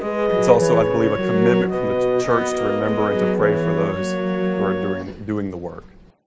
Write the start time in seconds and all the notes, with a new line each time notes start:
0.00 G#3 G#4 B4 D#5
0.31 F#3
0.58 E3 C#5
0.87 C#3
1.17 F#3 F#4 A#4
1.69 B2 B4 D#5
2.26 B3 F#4
2.55 A#3
2.81 G#3 G#4
3.12 F#3
3.38 E3 C#5
3.92 F#3 A#3 F#4